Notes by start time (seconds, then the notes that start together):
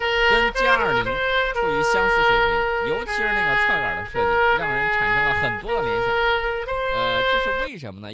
0.00 A#4
0.55 C5
0.78 A#4
1.05 C5
1.54 A#4
3.06 G#4
4.14 A#4
4.60 G#4
5.67 A#4
6.66 C5